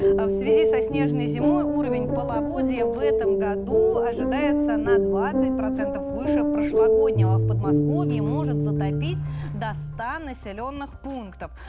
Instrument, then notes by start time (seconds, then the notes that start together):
tuba
0.00 G3
0.45 A3
0.90 D3
1.39 D4
1.84 B3
2.08 C#4
2.32 D4
2.54 C4
2.77 A#3
2.99 A3
3.22 G3
3.70 A3
3.92 A#3
4.18 C4
4.38 D4
4.85 G3
5.32 C4
5.77 C#4
6.24 D4
6.72 A3
7.14 A2
7.63 D3